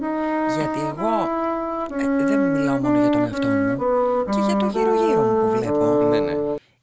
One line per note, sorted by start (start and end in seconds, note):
0.00 0.94 D#4
0.96 1.89 E4
1.89 2.82 C#4
2.82 3.29 D4
3.31 3.78 C#4
3.78 4.24 B3
4.26 4.73 G3
4.73 5.63 A3
5.63 6.57 D3